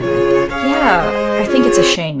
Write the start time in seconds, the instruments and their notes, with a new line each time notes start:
0.00 cello C#3, viola F4, violin G#4 C#5
0.48 cello C#4, viola G#4, violin C#5 F5
0.99 cello G#3, violin C5 D#5
1.46 cello C#4, viola F4, violin G#4 C#5
1.73 cello C4